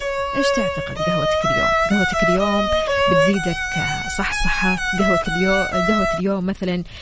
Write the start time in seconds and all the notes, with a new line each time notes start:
0.00 C#5
0.96 D#5
1.43 E5
1.90 F#5
2.13 E5
2.39 D#5
2.87 C#5
3.33 F#5
4.30 G#5
4.77 F#5
4.98 E5
5.25 F#5
5.71 E5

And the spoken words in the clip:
إيش تعتقد قهوتك اليوم؟ قهوتك اليوم بتزيدك صحصحة، قهوة اليوم قهوة اليوم مثلا